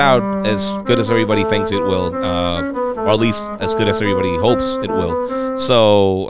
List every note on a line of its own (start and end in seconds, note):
0.00 0.84 G3
0.84 1.05 C4
1.05 1.26 B3
1.28 1.71 A3
1.71 2.11 B3
2.11 2.53 C4
2.53 2.73 C#4
2.73 2.94 B3
2.95 3.16 A3
3.16 3.58 G#3
3.59 4.01 A3
4.02 4.44 B3
4.46 4.86 C4
4.86 5.06 A3
5.06 5.27 B3
5.28 5.70 C4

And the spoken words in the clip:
out as good as everybody thinks it will. Uh, or at least as good as everybody hopes it will. So